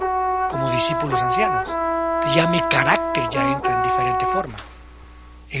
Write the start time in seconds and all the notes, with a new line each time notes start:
0.00 F#4
0.52 E4
1.11 F#4
1.67 E4
3.32 C#4
3.63 F#4